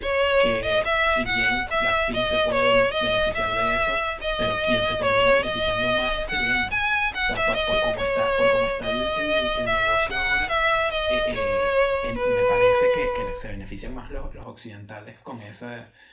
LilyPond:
\new Staff \with { instrumentName = "violin" } { \time 4/4 \tempo 4 = 143 cis''4. dis''8 e''4 fis''4 | e''4 dis''4 cis''4 dis''4 | e''2 dis''2 | cis''4 dis''2 fis''4 |
gis''4 fis''8 e''8 dis''4 cis''4~ | cis''4 dis''2 e''4 | fis''4 e''4 dis''4 cis''4~ | cis''4 b'2. | }